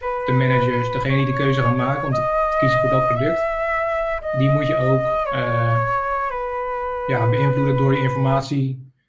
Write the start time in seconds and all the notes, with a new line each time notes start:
0.01 B4
1.08 C#5
2.11 D#5
3.15 E5
4.21 D#5
5.25 C#5
6.30 B4